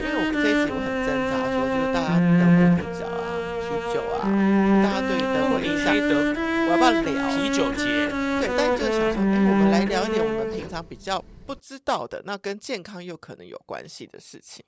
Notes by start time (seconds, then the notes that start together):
0.00 D#4
0.33 D4
0.68 C4
2.07 F3
2.81 A#3
4.22 G3
4.90 C4
5.64 D4
6.35 E4
7.04 C#4
7.75 D4
8.10 C#4
8.46 B3
8.79 A3
9.15 G3
9.88 A3